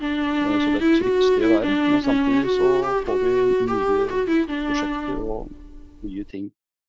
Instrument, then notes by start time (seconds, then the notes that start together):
viola
0.00 D4
0.80 E4
1.00 F#4
1.40 E4
1.62 D4
2.03 C#4
2.43 F#4
2.83 G4
3.07 F#4
3.67 G4
4.09 F#4
4.27 E4
4.47 D4